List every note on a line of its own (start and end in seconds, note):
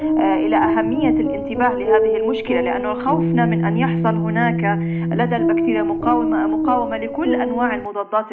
0.00 0.62 D#4
0.62 0.93 E4
0.93 1.23 D#4
1.23 1.54 C#4
1.54 1.84 B3
1.84 2.46 A3
2.47 3.06 B3
3.06 5.38 E3
5.38 5.99 E4
6.02 6.63 D#4
6.63 7.24 C#4
7.24 7.86 B3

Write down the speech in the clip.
آه، إلى أهمية الانتباه لهذه المشكلة لأنه خوفنا من أن يحصل هناك لدى البكتيريا مقاومة مقاومة لكل أنواع المضادات